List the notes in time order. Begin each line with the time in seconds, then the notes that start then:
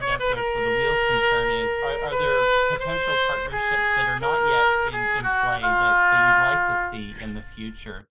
0.00 C#5
0.19 B4
0.36 A#4
2.11 B4
2.79 C5
3.51 G#4
4.21 A#4
4.92 G#4
5.23 F#4
5.61 F4